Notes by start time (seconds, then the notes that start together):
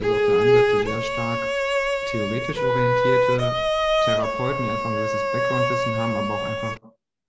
0.02 G#4
0.85 C#5
2.55 B4
3.38 D#5
4.23 C#5